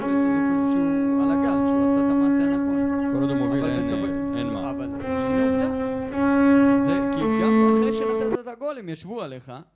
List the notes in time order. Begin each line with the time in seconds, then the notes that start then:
0.00 C#4
5.00 C4
6.11 C#4
7.21 A3